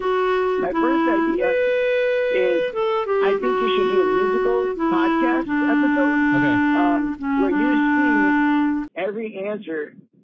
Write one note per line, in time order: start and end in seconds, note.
0.00 0.67 F#4
0.71 1.38 E4
1.38 2.73 B4
2.73 3.06 A4
3.06 3.40 G4
3.40 4.75 F#4
4.75 5.44 E4
5.45 7.16 D4
7.18 7.49 C#4
7.49 8.85 D4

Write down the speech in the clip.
my first idea is I think you should do a musical podcast episode Okay. um, where you sing every answer